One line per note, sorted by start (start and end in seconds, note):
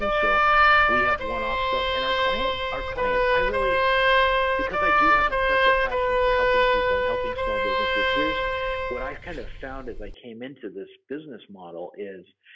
0.00 1.18 D5
1.19 2.95 C5
2.97 3.52 B4
3.52 4.70 C5
4.72 5.30 D5
5.30 5.89 C5
5.90 7.36 B4
7.36 9.12 C5